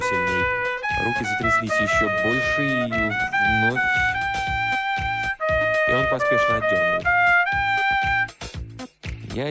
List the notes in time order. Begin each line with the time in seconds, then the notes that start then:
0.00 B4
0.82 G#5
1.23 F#5
1.42 E5
1.69 D#5
1.86 E5
2.06 D#5
2.90 E5
3.10 F#5
3.32 G5
3.74 F#5
4.14 G5
5.39 D#5
6.18 D5
6.60 D#5
7.04 F5
7.45 G5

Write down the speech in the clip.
сильней. Руки затряслись еще больше и вновь... И он поспешно отдернул их. «Я